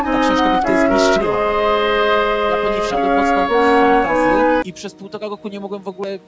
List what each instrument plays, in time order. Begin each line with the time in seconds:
0.00 bassoon C4, clarinet D#4, oboe D#5, flute G#5
0.36 flute F#5
0.61 bassoon C#4, clarinet E4, oboe G#4, flute E5
0.89 clarinet F#4, oboe A#4
1.15 bassoon G#3, clarinet G#4
1.21 oboe C5, flute D#5
2.90 bassoon C#4, oboe C#5, flute F5
3.47 bassoon A#3, clarinet C#4, flute F#5
4.04 bassoon B3, clarinet D#4, flute G#5
4.37 oboe B4